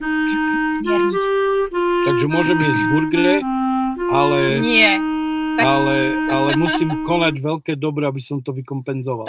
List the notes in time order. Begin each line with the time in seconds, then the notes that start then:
0.00 D#4
0.83 F4
1.12 G4
1.71 F4
2.27 D#4
3.12 D4
3.40 C4
3.96 F4
4.53 D#4